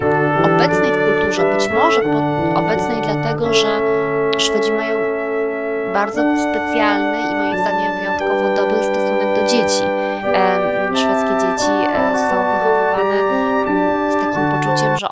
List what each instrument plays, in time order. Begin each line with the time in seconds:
0.00 tuba D3, trombone D4, horn F#4, trumpet A4
0.34 tuba E3, horn G4
0.67 tuba F#3, horn A4, trumpet D5
1.35 tuba G3, horn B4, trumpet E5
1.70 tuba A3, trombone C#4, horn A4
2.01 tuba D3, trombone D4, trumpet F#5
2.37 tuba E3
2.74 tuba F#3
3.04 tuba D3
3.40 tuba A3, trombone C#4, trumpet E5
6.13 trombone D4, tuba D4, trumpet F#5
7.51 tuba F#3, trumpet A5
8.18 tuba G3, horn B4, trumpet G5
10.22 tuba B3, trombone G4, horn D5
10.89 tuba C4, horn E5, trumpet A5
11.57 tuba D4, trombone F#4, horn D5
11.94 tuba C4, trombone E4
12.12 trombone F#4
12.28 tuba B3
12.61 tuba A3
12.95 tuba G3, trombone G4, trumpet A#5
13.29 tuba C4
13.65 tuba D4, trumpet A5
14.33 tuba D3, trombone F#4
14.65 horn C5